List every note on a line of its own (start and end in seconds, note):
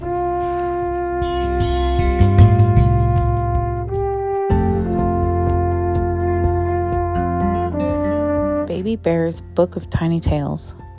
0.00 3.88 F4
3.88 4.84 G4
4.84 7.72 F4
7.72 8.68 D4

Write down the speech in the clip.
Baby Bear's Book of Tiny Tales